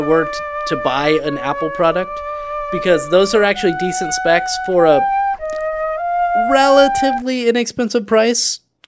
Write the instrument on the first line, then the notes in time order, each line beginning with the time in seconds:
flute
0.00 D5
1.23 C#5
1.86 D5
3.53 F#5
4.76 G5
5.38 D#5
5.97 F5
6.59 G5